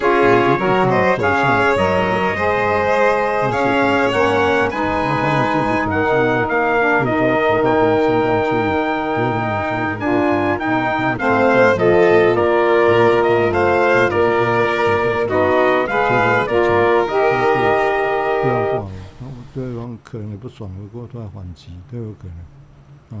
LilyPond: <<
  \new Staff \with { instrumentName = "trumpet" } { \time 4/4 \tempo 4 = 102 cis''4. dis''8 f''4 dis''4~ | dis''2 f''4 fis''4 | gis''2 fis''4 f''4 | dis''4 g''2.~ |
g''4 gis''4 g''4 f''4 | dis''4 d''4. dis''8 f''4 | d''2 dis''4 f''4 | d''4 dis''2. | }
  \new Staff \with { instrumentName = "violin" } { \time 4/4 gis'4 ais'8 c''8 cis''2 | c''2 cis''2 | b'2 ais'2~ | ais'1~ |
ais'2. c''4 | a'4 ais'2 c''4 | ais'2 fis'4 b'4 | ais'1 | }
  \new Staff \with { instrumentName = "saxophone" } { \time 4/4 f'4 fis'4 gis'4 ais'4 | gis'2. cis'4 | dis'2.~ dis'8 d'8 | dis'1~ |
dis'4 f'4 dis'4 c'4 | f'1~ | f'2 dis'4 gis'4 | f'4 g'2. | }
  \new Staff \with { instrumentName = "bassoon" } { \time 4/4 cis'4 fis4 cis4 fis4 | gis2 cis'4 ais4 | gis2 dis4 ais4 | dis1 |
dis'4 d'4 dis'4 a4 | f4 ais2 a4 | ais2 b4 gis4 | ais4 dis2. | }
>>